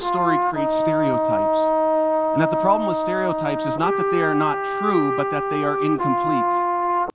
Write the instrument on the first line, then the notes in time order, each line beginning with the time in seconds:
trombone
0.00 F4
0.54 D#4
3.82 G4
5.99 F4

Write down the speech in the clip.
story creates stereotypes. And that the problem with stereotypes is not that they are not true, but that they are incomplete.